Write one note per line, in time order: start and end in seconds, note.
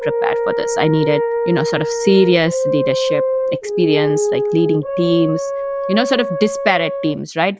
0.00 2.40 A#4
2.43 3.62 C5
3.62 4.81 G#4
4.81 7.18 C#5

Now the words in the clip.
prepared for this. I needed, you know, sort of serious leadership experience, like leading teams, you know, sort of disparate teams, right?